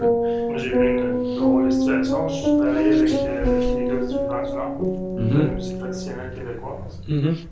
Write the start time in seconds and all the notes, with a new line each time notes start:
0.00 A#3
0.72 B3
1.39 C4
2.08 C#4
2.43 D4
2.74 D#4
3.11 C#4
3.43 B3
4.10 C#4
4.79 F#3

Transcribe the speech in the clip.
Là. Moi, j'ai vu une drôle de situation. Je travaillais avec euh, les gars du Vent du Nord, Mhm. de la musique traditionnelle québécoise. Mhm.